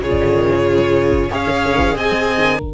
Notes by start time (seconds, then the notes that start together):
0.00 C#3 F4 G#4 C#5
1.30 C#4 G#4 C#5 F5
1.95 C4 D#5 G#5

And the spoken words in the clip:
é a pessoa que